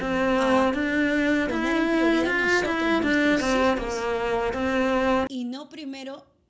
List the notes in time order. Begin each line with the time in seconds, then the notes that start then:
0.00 C4
0.74 D4
1.50 E4
2.25 F4
2.65 E4
3.02 D4
3.40 C4
3.77 A#3
4.53 C4